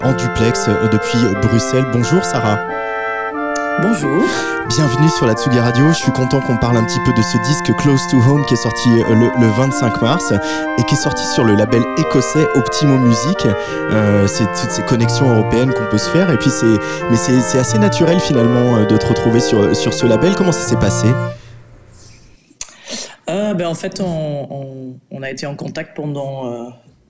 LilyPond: <<
  \new Staff \with { instrumentName = "clarinet" } { \time 4/4 \tempo 4 = 90 f''2 e''4 f''4 | g''4 f''4 g''4 a''4 | g''2 a''2~ | a''8 ais''4 a''8 g''8 f''4 g''8~ |
g''4. dis''4 f''8 dis''8 d''8~ | d''8 c''2 ais'4 d''8~ | d''8 c''2 d''4.~ | d''4 c''2 d''4 | }
  \new Staff \with { instrumentName = "trumpet" } { \time 4/4 c''1 | e''4 d''4 c''8 ais'8 a'4 | d''4 c''2.~ | c''8 d''4 c''4. ais'4 |
c''8 d''4 c''2~ c''8 | ais'4. a'4 f'4 ais'8~ | ais'4. a'4. g'8 fis'8 | g'2 f'2 | }
  \new Staff \with { instrumentName = "trombone" } { \time 4/4 a'2 g'4 a'4~ | a'2 g'4 f'4~ | f'4 e'4 f'2~ | f'4. dis'4 f'4 dis'8~ |
dis'8 d'4 g'4 f'4. | g'16 gis'16 g'4 f'8 dis'8 d'4 g'8~ | g'4. f'8 dis'8 d'4 c'8 | ais2 a4 f4 | }
  \new Staff \with { instrumentName = "tuba" } { \time 4/4 f8 g8 a8 ais8 c'4 f4 | cis'4 d'4 e'4 f'4 | ais4 c'4 f2~ | f8 ais4 c'4 d'4 dis'8~ |
dis'8 b4 c'8 ais8 a4 ais8~ | ais8 dis4 f4 ais,4 g8 | f8 dis4 f4 ais,8 ais8 a8 | g8 f8 dis4 f4 ais,4 | }
>>